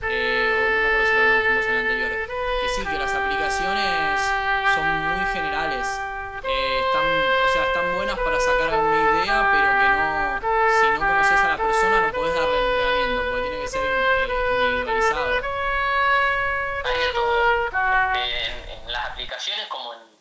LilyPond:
\new Staff \with { instrumentName = "oboe" } { \time 4/4 \tempo 4 = 105 a'1 | b'4 g'2.~ | g'2.~ g'16 c''8.~ | c''2~ c''16 b'4 a'8.~ |
a'16 g'2 a'4 g'8.~ | g'16 a'4 b'2~ b'8. | c''4 b'4 a'8 b'8 cis''4~ | cis''4. b'8 ais'4 fis'4 | }